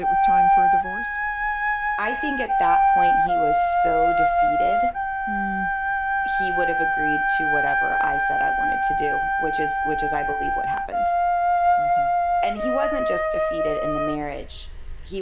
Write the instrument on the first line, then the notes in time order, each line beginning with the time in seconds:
flute
0.00 G5
0.81 G#5
2.47 G5
3.27 F5
4.93 G5
10.91 F5
12.54 D#5